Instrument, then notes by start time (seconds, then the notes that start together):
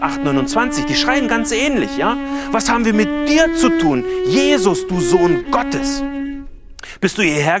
viola
0.00 C#4
0.50 D4
1.51 C#4
2.92 D4
3.41 E4
3.89 F#4
4.93 F4
5.45 C#4